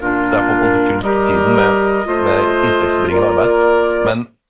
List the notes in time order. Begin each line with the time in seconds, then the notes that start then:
0.00 A#2 D4 F4 A#4
1.01 G3 G4 A#4 D#5
2.04 A3 F4 C5
3.10 A#3 A#4 D5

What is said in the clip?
så jeg får på en måte fylt tiden med, med inntektsbringende arbeid. Men